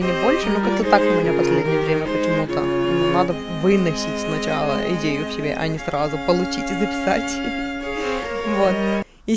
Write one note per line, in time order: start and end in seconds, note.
0.00 0.41 C4
0.00 0.61 G4
0.00 0.42 C5
0.00 0.62 D#5
0.42 0.83 G3
0.42 0.82 A#4
0.62 0.80 F4
0.62 0.83 D5
0.80 1.23 G#3
0.80 1.21 D#4
0.80 1.64 G#4
0.80 1.23 C5
1.21 1.64 C#3
1.21 1.62 F4
1.21 2.04 A#4
1.64 2.05 D#3
1.64 2.47 D#4
1.64 2.05 G4
2.04 2.47 G#3
2.04 7.80 G#4
2.04 2.45 C5
2.47 3.29 C#3
2.47 3.28 F4
2.47 3.29 C#5
3.28 5.76 G#3
3.28 5.74 C4
3.28 5.76 D#5
5.76 8.01 C#4
5.76 7.82 C#4
5.76 8.60 F5
7.80 8.23 G#4
7.80 9.02 C#5
8.01 8.22 C4
8.23 8.43 A#3
8.23 9.02 A#4
8.43 8.64 G#3
8.60 9.01 D#5
8.67 9.02 G3